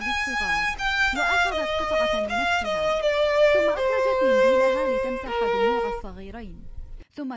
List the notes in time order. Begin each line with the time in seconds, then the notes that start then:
0.00 G#5
0.78 G5
1.15 F5
1.51 D#5
2.29 F5
2.64 D#5
3.01 D5
3.76 C5
5.26 A#4